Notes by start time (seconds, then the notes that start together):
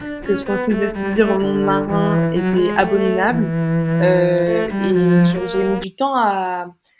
0.00 D4
0.25 C#4
0.46 B3
0.72 A3
0.94 G3
1.16 A3
1.42 D3
1.89 E3
2.36 F#3
2.57 G#3
2.81 A3
3.31 E3
4.46 A3
4.71 G3
4.94 F3
5.35 A#3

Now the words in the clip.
que ce qu'on faisait subir au monde marin était abominable. Euh, et j'ai mis du temps à